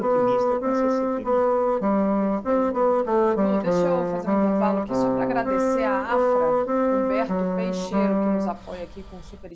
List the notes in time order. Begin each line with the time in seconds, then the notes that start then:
0.00 B3
0.60 C4
1.23 B3
1.80 G3
2.44 C4
2.73 B3
3.05 A3
3.35 G3
3.63 F3
4.25 G3
4.87 C3
5.44 C4
6.09 B3
6.66 C4
7.28 F#3
7.91 G3